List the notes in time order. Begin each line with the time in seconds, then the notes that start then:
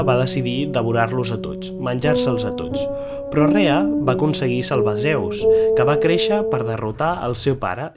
0.00 F#3
2.03 B3
2.70 C#4
3.36 D4
4.04 F#3
4.71 G#3
5.40 A3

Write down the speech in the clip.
va decidir devorar-los a tots, menjar-se'ls a tots. Però Rea va aconseguir salvar Zeus, que va créixer per derrotar el seu pare